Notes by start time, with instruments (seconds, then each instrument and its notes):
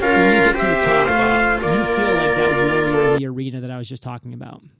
0.00 double bass C#4, cello F4, viola A#4, trumpet F5
0.53 double bass C4, cello G4, viola C5, trumpet E5
0.82 double bass A#3
1.05 double bass A3, cello F4, trumpet F5
1.61 double bass A#3, viola A#4, trumpet D5
2.93 viola A4